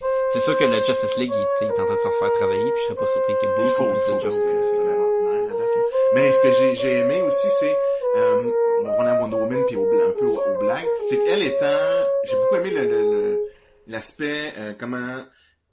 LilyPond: \new Staff \with { instrumentName = "horn" } { \time 4/4 \tempo 4 = 142 c''2. cis''4 | ais'2. c''4~ | c''2 gis'2~ | gis'4 ais'4 c''2 |
cis''2. b'4 | ais'4 dis''4 cis''8 b'8 ais'4 | gis'8 cis''8 c''8 ais'8 gis'4 cis''4~ | cis''4 c''4 gis'2 | }